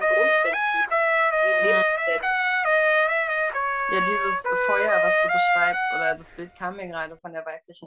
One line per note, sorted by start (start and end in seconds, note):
0.00 0.44 D#5
0.44 0.53 E5
0.53 0.86 G#5
0.90 1.31 E5
1.31 1.97 D#5
1.97 2.19 E5
2.22 2.64 F#5
2.64 3.08 D#5
3.08 3.28 E5
3.28 3.50 D#5
3.53 4.41 C#5
4.44 4.87 B4
4.87 5.28 D#5
5.28 5.72 F5
5.72 6.16 F#5